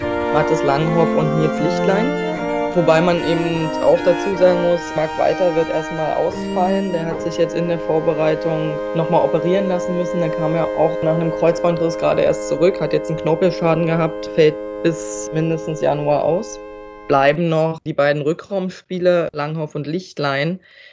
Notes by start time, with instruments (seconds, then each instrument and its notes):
0.00 double bass A#3, horn D4, violin F4 A#4
0.77 double bass A3, horn C4, violin F5
1.19 violin G4
1.56 double bass F3, violin A4
2.00 horn D4
2.19 horn D#4
2.37 double bass A#3, horn D4, violin A#4
2.74 double bass C4, horn D#4
3.15 double bass D4, horn F4, violin A#5
3.55 double bass C4, horn D#4
3.93 double bass D4, horn F4, violin G#5
4.32 double bass A#3, horn D4, violin G5
4.72 horn D#4, double bass D#4
6.32 double bass G3, violin A#5
7.10 double bass G#3, violin C5 G#5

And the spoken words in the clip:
Mathis Langhoff und Nils Lichtlein. Wobei man eben auch dazu sagen muss, Marc Walter wird erstmal ausfallen. Der hat sich jetzt in der Vorbereitung nochmal operieren lassen müssen. Der kam ja auch nach einem Kreuzbandriss gerade erst zurück, hat jetzt einen Knorpelschaden gehabt, fällt bis mindestens Januar aus. Bleiben noch die beiden Rückraumspiele, Langhoff und Lichtlein,